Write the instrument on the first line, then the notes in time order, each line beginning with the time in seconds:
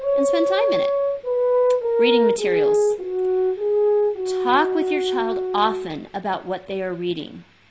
horn
0.00 C#5
1.23 B4
1.80 A#4
2.38 G#4
2.98 F#4
3.56 G#4
4.14 F#4